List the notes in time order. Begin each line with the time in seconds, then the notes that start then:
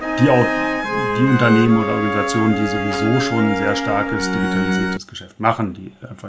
0.00 C4 D#4 D#5 G#5
0.83 G#3 G#4 C5
1.26 F#5
1.66 C#4 C#5 F5
2.51 C#4 G#4
3.34 A#3 A#4
4.16 F#3 F#5